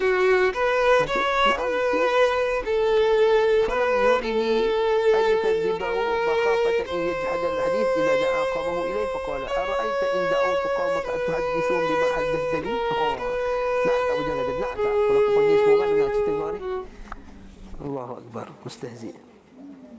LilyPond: \new Staff \with { instrumentName = "violin" } { \time 4/4 \tempo 4 = 114 fis'4 b'4 cis''4 b'4~ | b'4 a'2 b'4 | a'2. ais'4~ | ais'4 c''2.~ |
c''2 cis''2~ | cis''4 b'2. | ais'4 b'2. | gis'2.~ gis'8 fis'8 | }